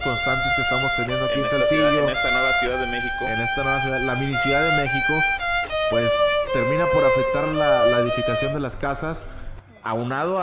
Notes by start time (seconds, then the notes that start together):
0.00 F5
1.09 D5
2.13 F5
2.70 G5
4.32 F5
4.85 G5
5.39 F5
5.69 D#5
5.92 D5
6.47 C5
7.54 D5
8.05 D#5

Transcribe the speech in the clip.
constantes que estamos teniendo aquí en, Saltillo, ciudad- en esta nueva ciudad de México. en esta nueva ciudad, la mini ciudad de México, pues termina por afectar la, la edificación de las casas, aunado